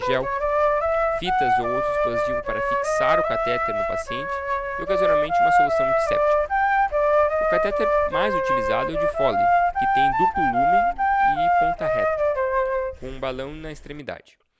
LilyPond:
\new Staff \with { instrumentName = "flute" } { \time 4/4 \tempo 4 = 148 b'8 cis''8 d''4 e''4 fis''4 | d''2 cis''4 dis''4 | e''2 cis''2 | d''4 f''4 e''4 d''4 |
g''4 d''4 dis''4 d''4 | c''2 d''8 e''8 f''4 | g''4 a''8 g''8 f''4 g''4 | f''4 dis''4 d''8 c''4. | }